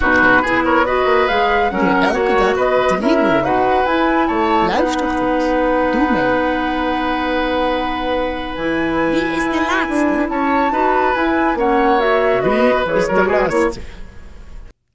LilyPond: <<
  \new Staff \with { instrumentName = "flute" } { \time 4/4 \tempo 4 = 140 b'4. cis''8 dis''4 f''4 | fis''2 dis''4 e''4 | fis''4 gis''4 a''4 fis''4~ | fis''1~ |
fis''1 | gis''1 | a''2 gis''4 fis''4 | e''4 dis''4 cis''4 b'8 cis''8 | }
  \new Staff \with { instrumentName = "oboe" } { \time 4/4 fis'4 gis'8 ais'8 b'2 | ais'4 cis''4 b'4 ais'4 | b'2 cis''4 b'4~ | b'1~ |
b'1~ | b'1 | cis''4 b'2 cis''4~ | cis''4 b'4. ais'8 gis'8 cis''8 | }
  \new Staff \with { instrumentName = "clarinet" } { \time 4/4 dis'4 e'4 fis'4 gis'4 | cis'4 fis'2 e'4 | fis'4 e'2 dis'4~ | dis'1~ |
dis'1 | e'1~ | e'4 fis'4 e'4 cis'4 | fis'2 gis'8 fis'4 e'8 | }
  \new Staff \with { instrumentName = "bassoon" } { \time 4/4 b,4 b4. ais8 gis4 | fis4 ais4 b4 cis'4 | dis'4 e'4 a4 b4~ | b1~ |
b1 | e2 e'4 d'4 | cis'4 dis'4 e'4 ais4~ | ais4 b4 e8 fis8 gis8 ais8 | }
>>